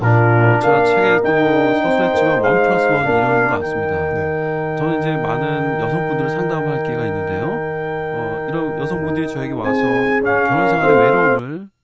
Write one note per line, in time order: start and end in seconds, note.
0.00 0.60 A#2
0.00 1.22 D4
0.00 0.60 F4
0.00 0.62 A#4
0.62 1.23 A#3
0.62 1.82 A#4
0.62 1.22 F5
1.22 3.02 D#4
1.22 1.54 D#4
1.22 2.42 G5
1.54 1.83 D4
1.82 2.13 C4
1.82 3.02 C5
2.13 2.40 A#3
2.40 3.00 G#3
2.40 3.60 F5
3.02 3.63 A#3
3.02 3.61 D4
3.02 9.62 A#4
3.60 9.01 D#3
3.60 10.21 D#4
3.60 9.60 G5
9.01 9.61 D#4
9.63 10.20 C4
9.63 10.50 G#4
9.63 10.23 G#5
10.20 10.80 C#4
10.20 11.39 F5
10.50 10.80 A#4
10.80 11.39 A3
10.80 11.39 C4
10.80 11.39 C5